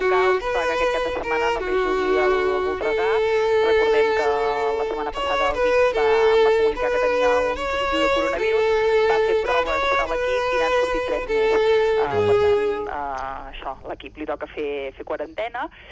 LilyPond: \new Staff \with { instrumentName = "violin" } { \time 4/4 \tempo 4 = 149 fis'4 b'2 ais'4 | fis'2. a'4~ | a'1~ | a'8. cis''4 b'4 a'4~ a'16~ |
a'8. b'2 cis''4~ cis''16~ | cis''8. a'2~ a'8. b'8 | cis''4 b'2. | a'2 gis'2 | }